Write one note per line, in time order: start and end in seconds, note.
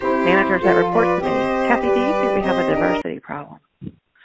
0.00 0.62 C4
0.00 0.59 E4
0.00 0.60 G4
0.00 0.90 C5
0.59 1.22 F3
0.59 1.17 F4
0.59 0.91 A4
0.91 1.22 B4
0.91 1.21 D5
1.17 1.83 C4
1.17 2.99 G4
1.17 1.80 C5
1.17 1.83 D#5
1.80 2.42 G3
1.80 2.41 B4
1.80 2.39 D5
2.39 2.73 C4
2.39 2.73 C5
2.39 3.00 D#5
2.74 3.02 D4
2.74 3.02 A#4